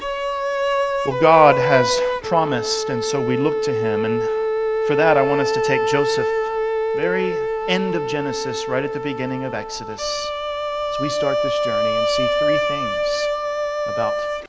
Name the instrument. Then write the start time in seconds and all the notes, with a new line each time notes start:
violin
0.00 C#5
1.11 B4
2.22 A4
9.97 D5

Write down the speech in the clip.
Well, God has promised, and so we look to him. And for that, I want us to take Joseph, very end of Genesis, right at the beginning of Exodus, as we start this journey and see three things about